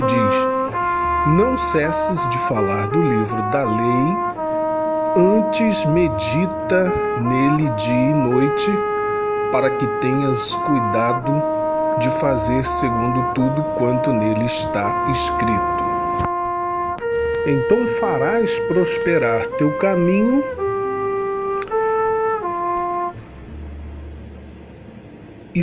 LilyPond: \new Staff \with { instrumentName = "trombone" } { \time 4/4 \tempo 4 = 83 c'4 f'4. dis'8 f'8 g'8 | gis'8 fis'8 f'4 dis'2~ | dis'4. gis'8 f'8 dis'4 gis'8~ | gis'2~ gis'8 f'4 dis'8~ |
dis'4. f'4 dis'4.~ | dis'8 f'2. ais'8~ | ais'2. c''4~ | c''8 g'4. a'4 f'4 | }